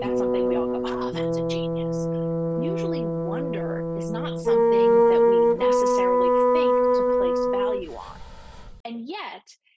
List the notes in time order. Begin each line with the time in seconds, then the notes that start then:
0.00 B2
1.11 E3
4.44 A#3
5.57 B3